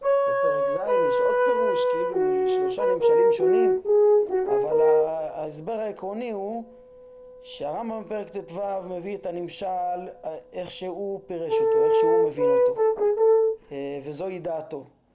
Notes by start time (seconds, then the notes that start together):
0.01 C#5
0.86 B4
2.12 F#4
2.78 B4
3.00 A#4
3.38 F#4
3.85 G#4
4.29 F#4
4.46 G#4
4.70 A#4
5.10 B4
11.48 A4
12.37 B4
12.76 A4
12.97 G#4
13.16 A4